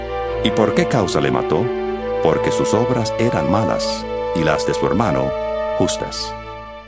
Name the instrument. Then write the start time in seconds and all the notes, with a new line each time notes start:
horn
0.00 B4
0.99 F#4
1.99 B4
2.97 C#5
3.99 B4
5.00 D#5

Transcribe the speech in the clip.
¿Y por qué causa le mató? Porque sus obras eran malas y las de su hermano justas.